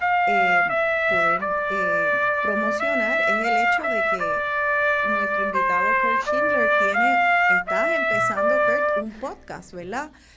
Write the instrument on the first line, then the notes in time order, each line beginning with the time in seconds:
trumpet
0.00 F5
0.69 E5
1.40 D5
2.79 E5
3.44 F5
3.83 E5
4.19 D5
5.53 C5
6.26 D5
6.93 F5
7.66 E5
8.35 D5